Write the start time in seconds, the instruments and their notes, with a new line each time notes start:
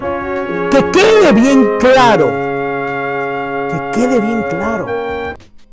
0.00 tuba C#4, trombone C#4, horn F4, trumpet C#5
0.22 horn F#4
0.47 tuba F3, horn G#4
0.96 tuba F#3, horn A#4, trumpet D#5
1.47 tuba G#3, trombone C4, horn G#4
1.93 tuba C#3, trombone C#4, trumpet F5
4.39 tuba C#4
4.86 tuba A#3, horn A#4, trumpet G5